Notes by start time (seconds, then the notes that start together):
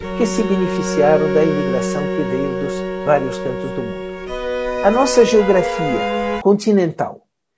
0.00 F#3 F#4 A#4 C#5
4.26 B3 B4 D#5
5.36 A#3 G#4 F5
5.88 G#3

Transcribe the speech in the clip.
que se beneficiaram da imigração que veio dos vários cantos do mundo. A nossa geografia continental,